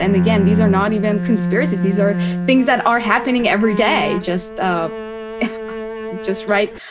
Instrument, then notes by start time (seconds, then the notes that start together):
cello
0.00 F2
0.85 F3
2.54 A#3
3.41 G#3
4.21 A3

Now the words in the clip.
And again these are not even conspiracies these are things that are happening every day just uh, just right